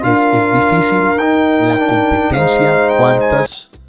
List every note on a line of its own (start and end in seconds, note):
0.00 1.16 D4
0.00 1.15 F4
0.00 2.34 A#4
0.00 1.18 F5
1.16 2.31 D#4
1.16 1.78 D#4
1.16 2.32 G5
1.78 2.36 D4
2.32 3.46 G#3
2.32 3.46 D#4
2.32 3.46 C5
2.32 2.89 F5
2.89 3.18 G5
3.20 3.46 G#5